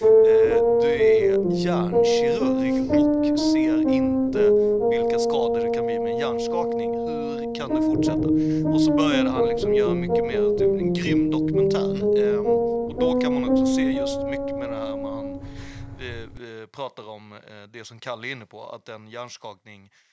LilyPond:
\new Staff \with { instrumentName = "tuba" } { \time 4/4 \tempo 4 = 125 a4 ais4 a8 g8 f4 | ais4 c'4 d'4 dis'4 | c'4 gis4 ais2~ | ais1 |
dis'8 dis16 dis'16 dis4 dis'8 d'8 c'8 ais8 | gis8 f8 ais8 gis8 g8 f8 dis4 | g4 gis4 ais4 b4 | c'4 cis'2. | }